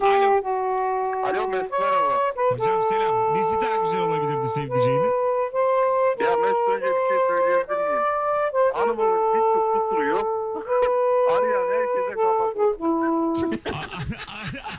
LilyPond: \new Staff \with { instrumentName = "saxophone" } { \time 4/4 \tempo 4 = 141 g'4 fis'2. | cis''4. b'8 a'2~ | a'2. b'4~ | b'4 c''4. ais'4. |
c''2 d''2 | c''8 ais'8 a'2.~ | a'4 b'2.~ | b'8 a'4 gis'8 e'2 | }